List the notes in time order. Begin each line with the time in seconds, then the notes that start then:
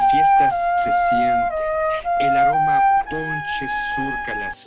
0.00 G5
0.50 F5
1.49 D#5
2.04 F5
2.52 G5
3.05 G#5